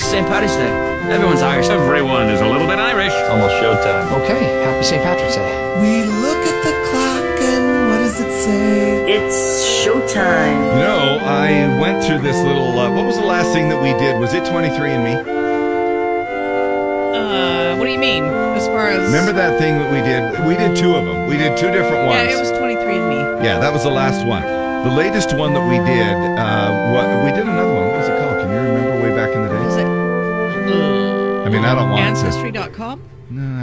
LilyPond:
<<
  \new Staff \with { instrumentName = "trumpet" } { \time 4/4 \tempo 4 = 59 c''4. d''8 e''4 f''4 | e''2 c''4 d''4 | e''2 f''4 g''4 | a''2 g''4 f''4~ |
f''4 e''4 f''4 g''4 | f''2. g''4~ | g''4 a''4 g''4 f''4 | e''4 d''2 c''4 | }
  \new Staff \with { instrumentName = "horn" } { \time 4/4 g'4 a'8 b'8 c''4 d''4 | c''2 a'4 b'4 | c''2. ais'4 | a'8 ais'8 c''4. ais'8 a'4 |
g'2 a'4 ais'4 | a'4 d''2. | c''2 b'4 a'4 | g'4 a'4 g'2 | }
  \new Staff \with { instrumentName = "horn" } { \time 4/4 e'4 f'4 g'2~ | g'2 f'2 | g'2 c'4 d'8 e'8 | f'2 e'4 f'4 |
d'4 c'4. f'4 e'8 | f'1 | e'4 f'4 d'4 c'4~ | c'4. b16 a16 b4 e'4 | }
  \new Staff \with { instrumentName = "double bass" } { \time 4/4 c'4 f4 c'4 b4 | c'2 f'4 e'8 d'8 | c'4. ais8 a4 g4 | f8 g8 a8 ais8 c'4 d'4 |
b4 c'4 a8 d'8 ais8 c'8 | f4 ais4. a8 ais8 g8 | c'4 f4. g8 a8 b8 | c'4 f4 g4 c4 | }
>>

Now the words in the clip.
St. Patrick's Day. Everyone's Irish. Everyone is a little bit Irish. almost showtime. Okay, happy St. Patrick's Day. We look at the clock and what does it say? It's showtime. You know, I went through this little. Uh, what was the last thing that we did? Was it 23 and Me? Uh, what do you mean? As far as Remember that thing that we did? We did two of them. We did two different ones. Yeah, it was 23 and me. Yeah, that was the last one. The latest one that we did, uh, what we did another one. What was it called? Can you remember way back in the day? Was it I mean, I don't want to. ancestry.com? No,